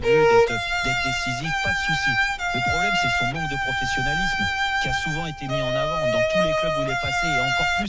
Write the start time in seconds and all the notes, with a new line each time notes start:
0.03 A#4
0.47 F5
1.43 G5
2.38 F5
3.34 G5
5.48 D#5
6.88 F5